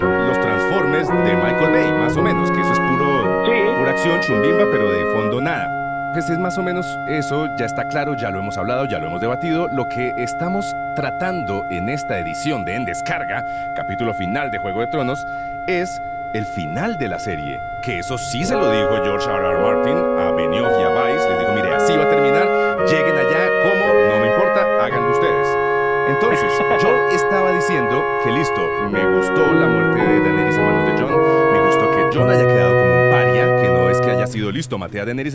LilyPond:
<<
  \new Staff \with { instrumentName = "trumpet" } { \time 4/4 \tempo 4 = 56 ais'4 b'4 cis''4 dis''4~ | dis''4 f''2.~ | f''1~ | f''1~ |
f''2.~ f''16 fis''8.~ | fis''16 f''4 dis''2 cis''8.~ | cis''2. ais'4 | b'4 cis''4 dis''2 | }
  \new Staff \with { instrumentName = "horn" } { \time 4/4 fis'2 gis'4 ais'4 | gis'1~ | gis'1~ | gis'1~ |
gis'4~ gis'16 cis''2~ cis''8.~ | cis''2~ cis''16 c''4 gis'8.~ | gis'2. fis'4~ | fis'4 e'4 fis'2 | }
  \new Staff \with { instrumentName = "trombone" } { \time 4/4 cis'4 dis'4 cis'2 | c'4 cis'2.~ | cis'1~ | cis'1~ |
cis'4~ cis'16 gis'2 fis'8.~ | fis'16 gis'4 ais'4 gis'4 f'8.~ | f'2. cis'4 | fis8 gis8 ais4 b2 | }
  \new Staff \with { instrumentName = "tuba" } { \time 4/4 fis4 f8 dis8 f4 fis4 | gis4 cis2.~ | cis1~ | cis1~ |
cis4~ cis16 cis'4 b4 ais8.~ | ais16 gis4 fis4 gis4 cis8.~ | cis2. fis8 e8 | dis4 cis4 b,2 | }
>>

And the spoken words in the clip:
los Transformers de Michael Bay, más o menos, que eso es puro, Sí. pura acción, chumbimba, pero de fondo nada. Pues es más o menos eso, ya está claro, ya lo hemos hablado, ya lo hemos debatido. Lo que estamos tratando en esta edición de En Descarga, capítulo final de Juego de Tronos, es el final de la serie. Que eso sí se lo dijo George R. R. Martin a Benioff y a Weiss. Les dijo, mire, así va a terminar, lleguen allá, ¿cómo? No me importa, háganlo ustedes. Entonces, yo estaba diciendo que listo, me gustó la muerte de Daenerys a manos de John, me gustó que John haya quedado como un paria, que no es que haya sido listo, maté a Daenerys,